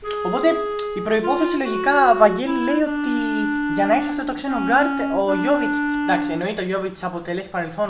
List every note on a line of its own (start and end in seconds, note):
0.02 1.20 G#4
1.20 1.61 F4
1.62 2.42 F#4
2.43 2.82 E4
2.82 4.43 D4
4.44 5.24 C#4
5.24 6.45 D4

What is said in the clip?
Οπότε η προπόθεση λογικά, Βαγγέλη, λέει ότι για να έρθει αυτό το ξένο guard, ο Γιώβιτς, εντάξει, εννοείται ο Γιώβιτς αποτελέσει παρελθόν